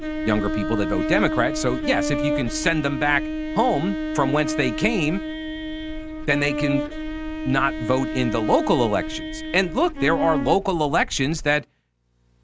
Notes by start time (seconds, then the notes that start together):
0.00 D#4
1.82 D4
2.45 D#4
6.28 D4
6.90 D#4
9.94 C#4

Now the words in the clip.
younger people that vote Democrat. So, yes, if you can send them back home from whence they came, then they can not vote in the local elections. And look, there are local elections that,